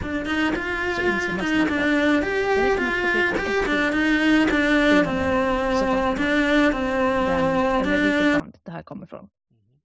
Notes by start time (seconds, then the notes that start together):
0.02 D4
0.25 D#4
0.55 F4
1.39 D#4
1.68 D4
2.22 G4
2.78 F4
3.37 G4
3.66 D4
3.92 D#4
4.50 D4
5.04 C4
6.17 D4
6.72 C4
7.84 D4